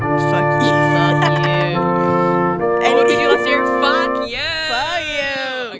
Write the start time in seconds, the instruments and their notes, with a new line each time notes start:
0.00 tuba D3, trombone D4, horn F4, trumpet D5
1.71 tuba F3, trombone C4, trumpet A4
2.56 trombone A#3, tuba A#3, trumpet D5
3.43 trombone C4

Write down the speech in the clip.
Fuck you. Fuck you. What did we do last year? Fuck you. Fuck you.